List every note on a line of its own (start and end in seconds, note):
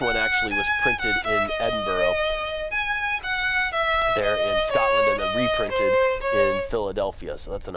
0.00 0.50 F#5
0.50 0.98 G#5
0.98 1.23 F#5
1.24 1.47 E5
1.47 2.70 D#5
2.70 3.20 G#5
3.23 3.72 F#5
3.72 4.21 E5
4.22 4.69 D#5
4.69 5.18 C#5
5.18 5.67 D#5
5.70 6.19 C5
6.20 6.70 C#5